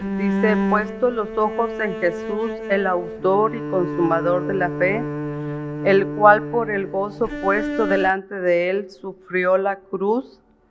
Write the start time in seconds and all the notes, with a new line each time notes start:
0.00 G3
0.81 A3
3.19 D3
7.29 D4